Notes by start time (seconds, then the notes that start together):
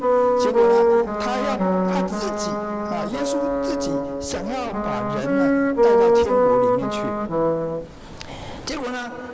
0.00 B3
0.52 A#3
1.05 G#3
1.58 F#3
2.10 G#3
3.11 C#3
4.72 G#3
5.22 C#4
5.75 A#3
6.26 B3
6.80 G#3
7.28 E3